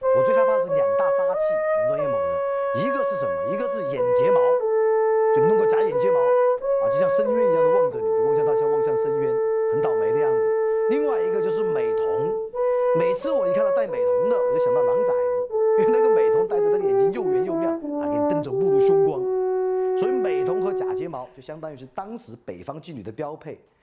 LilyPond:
\new Staff \with { instrumentName = "horn" } { \time 4/4 \tempo 4 = 91 c''4 cis''4 dis''4 cis''4~ | cis''2 b'4 a'4~ | a'4 b'4 cis''4 b'4 | a'1~ |
a'2. b'4 | cis''4 b'2~ b'8 a'8~ | a'4 gis'8 g'8 fis'8 e'8 d'4 | g'4 fis'2. | }